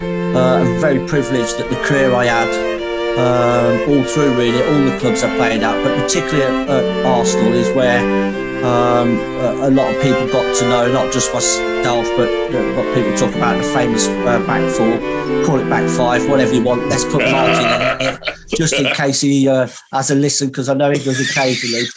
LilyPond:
<<
  \new Staff \with { instrumentName = "violin" } { \time 4/4 \tempo 4 = 108 c''2 d''4 dis''4 | f''8. dis''16 d''4 c''4 d''4 | e''4 f''4 d''4 e''4 | d''4 c''4 b'4 c''4~ |
c''4. e''8 f''8 g''8 f''8 dis''8~ | dis''8 f''4 d''4 c''4. | d''4 b'4 c''4 b'8 a'8 | g'4 a'4 b'4 g'4 | }
  \new Staff \with { instrumentName = "violin" } { \time 4/4 a'2 ais'2 | c''4 ais'4 c''4 ais'4~ | ais'4 a'4 g'2 | a'2 g'2~ |
g'4. c''4 d''4 c''8~ | c''4. ais'8 a'8 g'8 fis'8 g'8 | a'4. g'4. fis'4 | e'2 fis'4 e'4 | }
  \new Staff \with { instrumentName = "viola" } { \time 4/4 f'2. g'4 | f'1 | g'4 c'4 d'4 c'4 | a2 d'4 e'4~ |
e'4. g'2~ g'8~ | g'8 f'2 e'8 dis'4 | d'2 c'8 e'8 d'8 c'8 | b4 c'4 b2 | }
  \new Staff \with { instrumentName = "cello" } { \time 4/4 f2 ais4 a8 g8 | a4 ais4 a4 ais4 | a8 g8 a4 b4 c'4 | fis2 g4 c4~ |
c4. c'4 b4 c'8 | ais8 a4 ais4. a8 g8 | fis8 d8 g8 fis8 e8 c8 d4 | e4 a,4 dis4 e4 | }
>>